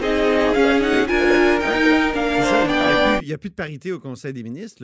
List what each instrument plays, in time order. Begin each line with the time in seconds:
0.00 cello C4, viola D#4, violin G#4 D#5
0.53 viola C#4, cello C#4, violin F5
0.80 viola D#4, violin F#5
1.07 cello D4, viola F4, violin A#4 G#5
1.59 viola D#4, cello D#4, violin G5
2.13 cello A#3, viola D4, violin F5
2.42 violin C5
2.66 cello B3, violin D5 G5